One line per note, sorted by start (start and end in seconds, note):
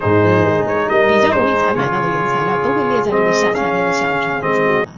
0.00 0.44 G#2
0.00 1.76 D#4
0.00 0.88 G#4
0.00 0.66 C5
0.44 0.89 G#3
0.67 0.89 C#5
0.89 1.33 G3
0.89 1.33 A#4
0.89 1.32 D#5
1.32 1.76 G#3
1.32 4.64 G#4
1.32 1.75 C5
1.75 3.07 C#3
1.75 3.08 F4
1.75 3.07 C#5
3.07 3.51 G#3
3.07 3.54 C4
3.07 3.54 D#5
3.53 4.42 C#4
3.53 4.40 C#4
3.53 4.42 F5
4.40 4.84 G#3
4.40 4.84 C4
4.40 4.84 D#5
4.65 4.84 F#4